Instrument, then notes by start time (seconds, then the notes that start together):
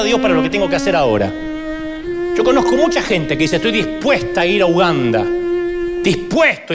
viola
0.00 C4
0.49 C#4
1.04 D#4
2.03 F4
3.06 D#4
4.04 F4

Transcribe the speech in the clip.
de Dios para lo que tengo que hacer ahora. Yo conozco mucha gente que dice, estoy dispuesta a ir a Uganda dispuesto